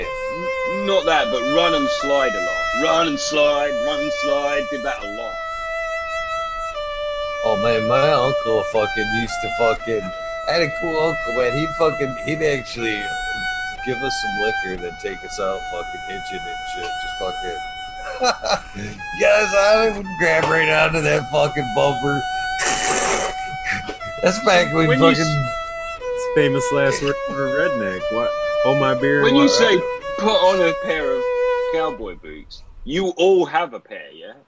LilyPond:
\new Staff \with { instrumentName = "violin" } { \time 4/4 \tempo 4 = 60 c''4 d''4 e''4 d''4~ | d''4 e''4.~ e''16 d''4~ d''16~ | d''8. g''8 f''8 e''2~ e''16~ | e''8. fis''4 g''4 fis''4~ fis''16~ |
fis''2. gis''4 | a''4 fis''2. | e''2 b'4 cis''4 | d''4 b'4 cis''4 b'4 | }